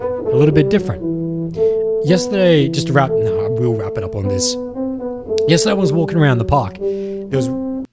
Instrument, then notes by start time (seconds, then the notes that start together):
tuba
0.00 B3
0.24 A3
0.52 G3
0.77 F#3
1.00 E3
1.56 A3
2.07 B3
2.56 E3
3.07 A3
4.23 B3
4.74 C4
4.99 B3
5.28 A3
5.78 G3
6.29 F#3
6.79 G3
7.32 C4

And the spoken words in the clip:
a little bit different. Yesterday, just to wrap, no, I will wrap it up on this. Yesterday, I was walking around the park. There was